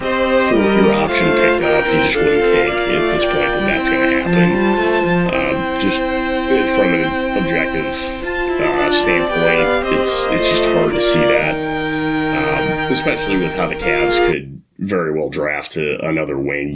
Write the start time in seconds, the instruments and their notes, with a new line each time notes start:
0.00 cello C4, viola G4, violin C5 D#5
0.53 cello G3, violin A#4
1.06 cello A3, viola F4, violin C5 F5
1.59 cello A#3, violin A#4 G5
1.86 cello C4, viola E4
2.13 cello D4, viola F4, violin A4 F5
2.40 cello C4
2.65 cello A#3, violin D5
2.92 cello A3
3.20 cello A#3, violin G5
3.58 cello G3
3.72 cello C4, viola E4, violin C5
4.24 cello F3, viola F4, violin A5
4.50 cello G3
4.76 cello A3
5.04 cello F3
5.30 cello C4, viola E4, violin G5
8.22 viola F4, cello F4, violin A5
8.48 cello E4
8.76 cello D4, violin D5
9.06 cello C4
9.28 cello B3, viola G4, violin G5
9.57 violin F5
9.81 cello C4, violin C5 D#5
10.08 cello A#3
10.36 cello A3, viola F4
10.89 cello A#3, violin A#4 D5
11.40 cello D#3, viola D#4, violin G5
13.81 cello A#3, viola F4, violin F5
14.06 violin G#4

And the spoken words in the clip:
fourth year option picked up. You just wouldn't think at this point that that's going to happen. Um, just uh, from an objective uh, standpoint, it's it's just hard to see that, um, especially with how the Cavs could very well draft to another wing.